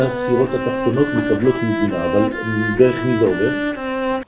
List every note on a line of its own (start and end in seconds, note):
0.00 0.46 B3
0.46 0.93 C4
0.93 1.40 D4
1.44 1.90 E4
1.90 2.31 C4
2.31 2.78 F4
2.80 3.26 E4
3.29 3.75 D4
3.75 4.22 C4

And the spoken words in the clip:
הספירות התחתונות מקבלות מבינה, אבל דרך מי זה עובר?